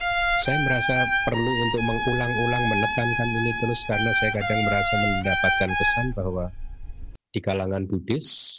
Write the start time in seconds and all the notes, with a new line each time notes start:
0.00 F5
0.44 G5
1.32 A#5
1.77 G#5
3.91 G5
4.40 F5
5.23 G5
5.68 G#5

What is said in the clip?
saya merasa perlu untuk mengulang-ulang menekankan ini terus karena saya kadang merasa mendapatkan kesan bahwa di kalangan Buddhis